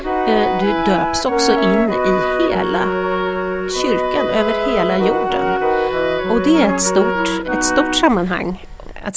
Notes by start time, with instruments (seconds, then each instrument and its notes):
0.00 bassoon D#4, clarinet F#4, oboe B4, flute F#5
0.61 clarinet E4, bassoon E4, flute G#5
1.26 bassoon A#3, clarinet C#4, oboe C#5, flute F#5
1.56 flute E5
1.87 bassoon B3, clarinet F#4, oboe B4, flute D#5
2.49 bassoon F#3, oboe A#4, flute C#5
3.72 bassoon B3, oboe B4, flute D#5
4.34 bassoon G#3, clarinet G#4, flute E5
4.97 bassoon D#3, clarinet F#4, flute F#5
5.27 bassoon C#3, oboe A#4
5.60 bassoon D#3, oboe B4
5.91 bassoon E3, flute D#5
6.18 bassoon F#3, flute C#5
6.52 clarinet C#4, oboe A#4
6.67 oboe G#4
6.81 clarinet F#4, oboe A#4
7.14 clarinet E4
7.42 bassoon B2, clarinet D#4, oboe F#4, flute B4